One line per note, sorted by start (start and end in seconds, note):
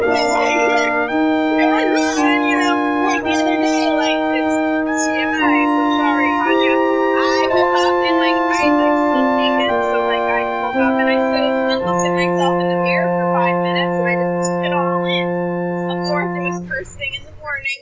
0.00 1.09 A#3
0.00 1.09 D4
0.00 6.43 A#4
0.00 1.07 F5
1.07 2.14 D#4
1.07 2.17 D#4
1.07 2.15 G5
2.14 3.21 D4
2.14 3.21 F4
2.14 3.23 G#5
3.21 5.35 D#4
3.21 5.38 D#4
3.21 4.85 G5
4.85 5.38 G#5
5.38 6.43 D4
5.38 6.45 F4
5.38 7.49 A#5
6.43 7.50 E4
6.43 7.51 G4
6.43 8.59 C5
7.49 10.73 F4
7.49 8.05 F4
7.49 9.63 A5
8.05 8.59 E4
8.59 9.12 D4
8.59 10.73 D5
9.12 9.66 C4
9.67 10.73 A#3
9.67 11.78 G5
10.73 11.80 C4
10.73 11.81 E4
10.73 16.62 C5
11.78 16.64 F3
11.78 16.63 F4
11.78 16.60 A5